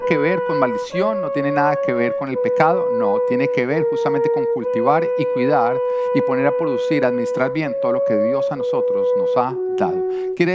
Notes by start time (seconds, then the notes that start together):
0.00 B4
0.90 C#5
2.32 B4
3.69 A#4
4.62 B4
7.62 C#5
8.56 B4
9.47 F#4